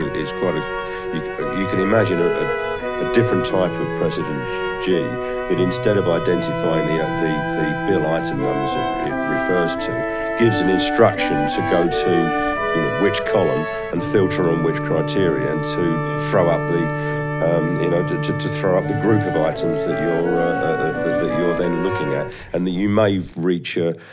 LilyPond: <<
  \new Staff \with { instrumentName = "flute" } { \time 4/4 \tempo 4 = 86 cis''2 dis''4 e''4 | dis''4 cis''2 dis''4~ | dis''4 e''4 g''2 | fis''4 e''2 fis''4 |
g''4 fis''4 e''2 | d''1~ | d''2. fis''4 | e''4 fis''4 d''4 cis''4 | }
  \new Staff \with { instrumentName = "oboe" } { \time 4/4 ais'2 b'2~ | b'2 ais'4 b'4~ | b'1 | c''4 g'4 a'2 |
b'8 cis''8 d''2 cis''4 | a'1~ | a'1~ | a'8 g'8 fis'4. gis'8 ais'4 | }
  \new Staff \with { instrumentName = "cello" } { \time 4/4 fis'2. gis'4 | fis'4 gis'4 fis'2~ | fis'4 e'2.~ | e'2. d'4~ |
d'8 e'8 fis'8 d'8 b'4 a'4 | fis'1~ | fis'2. d'4 | cis'2 d'8 e'8 fis'4 | }
  \new Staff \with { instrumentName = "tuba" } { \time 4/4 fis2 b8 ais8 gis8 ais8 | b4 e4 fis4 b4 | b,4 e2. | a8 b8 c'4 cis'4 d'4 |
b4 a4 gis4 a4 | d1~ | d1 | a4 ais4 b4 fis4 | }
>>